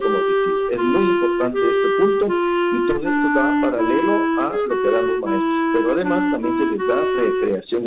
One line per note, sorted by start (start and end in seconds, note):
0.00 0.74 G4
0.74 1.49 F4
1.52 2.25 G4
2.25 3.00 F4
3.01 3.74 D4
3.74 4.49 E4
4.49 4.68 G#4
4.68 5.22 F#4
5.22 5.97 E4
6.01 6.38 D4
6.39 6.75 E4
6.75 7.50 F#4